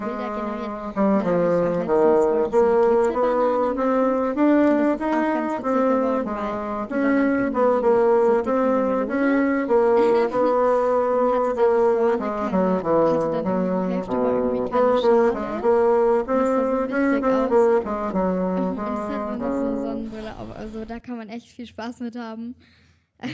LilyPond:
\new Staff \with { instrumentName = "bassoon" } { \time 4/4 \tempo 4 = 96 gis4. g8 f4 dis4 | ais4 b4 c'4 d'4 | dis'4 c'4 gis4 cis'4 | b8 ais4 c'4 cis'4 ais8~ |
ais8 b2 ais4 gis8 | fis8 e4 fis4 b,4 b8 | ais8 gis8 ais4 c'4 cis'8 c'8 | ais8 gis8 fis4 gis4 cis4 | }